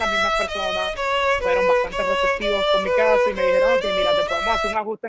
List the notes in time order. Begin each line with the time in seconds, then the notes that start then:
0.00 E5
0.48 D#5
0.95 C#5
1.40 B4
1.92 C#5
2.41 D5
2.85 B4
3.35 C5
3.81 D5
4.28 E5